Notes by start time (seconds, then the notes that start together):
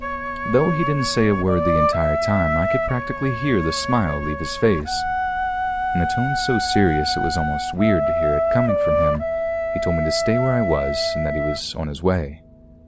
0.00 C#5
1.46 D5
1.92 E5
2.88 C#5
4.84 F#5
7.76 E5
8.67 D5
9.18 E5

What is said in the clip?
Though he didn't say a word the entire time, I could practically hear the smile leave his face. In a tone so serious it was almost weird to hear it coming from him, he told me to stay where I was and that he was on his way.